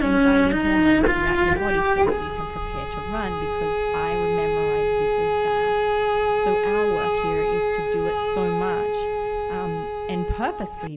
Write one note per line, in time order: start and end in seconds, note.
0.00 0.51 C#4
0.51 1.03 D#4
1.06 1.56 F4
1.56 2.07 G4
2.08 10.87 G#4